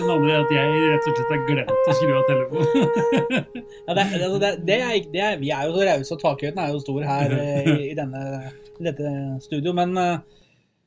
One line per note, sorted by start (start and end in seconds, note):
0.00 1.64 A#4
1.66 2.50 C5
2.51 3.33 A#4
3.33 10.41 G#4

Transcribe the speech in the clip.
Den andre er at jeg rett og slett har glemt å skru av telefonen. Ja, det, det, det det er, vi er jo så rause, og takhøyden er jo stor her eh, i, i, denne, dette studio. Men eh,